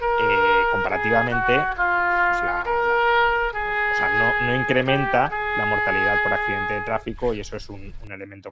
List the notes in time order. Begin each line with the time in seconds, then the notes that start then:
0.00 A#4
0.89 G#4
1.30 F#4
1.76 F4
2.65 A#4
3.53 G#4
4.85 G4
5.29 G#4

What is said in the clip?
eh, comparativamente, eh, pues la, o sea, no, incrementa la mortalidad por accidente de tráfico y eso es un, elemento